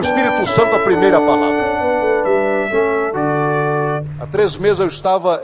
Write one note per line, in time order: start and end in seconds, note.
0.00 0.45 B3
0.00 0.45 D4
0.00 0.48 B4
0.00 0.45 G5
0.45 0.90 C#4
0.45 0.90 E4
0.45 1.80 A4
0.45 0.90 E5
0.91 1.59 D4
0.91 2.70 D4
0.91 2.24 F#5
1.60 1.80 C#4
1.80 2.00 B3
1.80 2.69 B4
2.00 2.23 A3
2.24 2.69 G3
2.24 3.13 E5
2.70 3.13 A3
2.70 3.13 C#4
2.70 4.04 A4
3.13 4.03 D3
3.13 4.02 F#4
3.13 4.05 D5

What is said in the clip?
Espírito Santo a primeira palavra. Há três meses eu estava